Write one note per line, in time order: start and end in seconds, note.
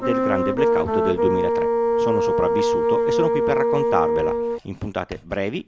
0.00 0.56 C4
0.56 0.84 A#3
0.85 1.14 A3
1.16 4.58 A#3